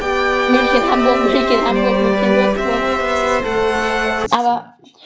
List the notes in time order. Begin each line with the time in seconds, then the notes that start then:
0.00 B3 G4 D5 G5
0.84 C4 E5
1.29 C5
1.68 G3
1.74 D5
2.14 B4
2.56 C4 C5 E5
3.00 B3
3.43 A3 A4 F#5